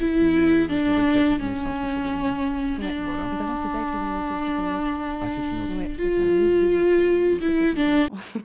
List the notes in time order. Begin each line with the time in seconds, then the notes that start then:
0.00 E4
0.69 D4
1.39 C#4
2.81 D4
5.98 F4
7.40 E4
7.76 D4